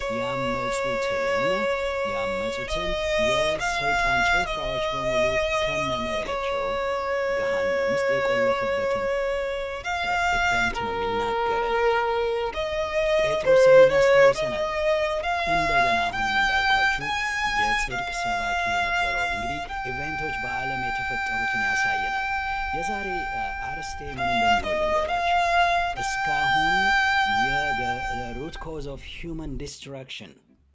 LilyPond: \new Staff \with { instrumentName = "violin" } { \time 4/4 \tempo 4 = 67 cis''2. dis''4 | f''4 dis''2 cis''4~ | cis''2. f''4 | ais'2 dis''4 c''8 cis''8 |
dis''4 f''4 g''4 gis''4 | f''2 g''2~ | g''2. f''8 dis''8 | f''4 g''2. | }